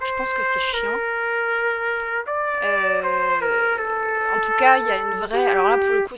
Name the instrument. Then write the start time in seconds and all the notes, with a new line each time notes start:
trumpet
0.00 C5
0.73 A#4
2.26 D5
3.03 C5
3.41 A#4
3.78 A4
5.33 G4